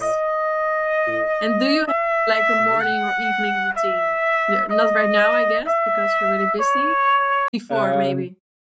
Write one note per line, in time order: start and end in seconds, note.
0.00 1.87 D#5
1.87 2.80 E5
2.80 3.73 F#5
3.75 4.69 E5
4.69 5.63 D#5
5.65 6.58 E5
6.58 7.48 C#5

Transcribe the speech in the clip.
uh, the, uh, And do you have like a morning or evening routine? Not right now, I guess, because you're really busy. Before, Um, maybe.